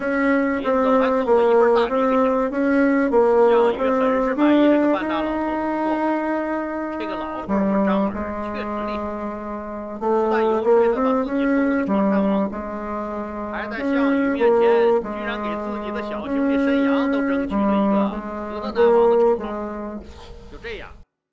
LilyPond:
\new Staff \with { instrumentName = "bassoon" } { \time 4/4 \tempo 4 = 96 cis'4 c'4 ais4 c'4 | cis'4 ais4 c'4 d'4 | dis'1 | g4 gis2. |
a4 ais8 c'8 cis'4 g4 | gis2 cis'4 ais4 | gis2 cis'2 | g4 gis4 ais4 gis4 | }